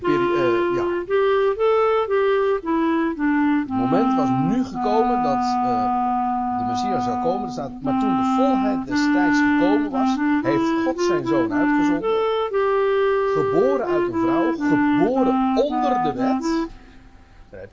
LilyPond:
\new Staff \with { instrumentName = "clarinet" } { \time 4/4 \tempo 4 = 115 f'2 g'4 a'4 | g'4 e'4 d'4 c'4~ | c'4 b2.~ | b2. c'4~ |
c'4 d'2 c'8 d'8 | e'4 f'8 e'8 d'4 a'4 | g'2~ g'8 f'8 e'4 | d'4 c'4 b4 c'8 e'8 | }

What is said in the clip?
peri uh, ja, het moment was nu gekomen dat uh, de Messias zou komen. Er staat, maar toen de volheid des tijds gekomen was, heeft God zijn zoon uitgezonden. Geboren uit een vrouw, geboren onder de wet. Daar heb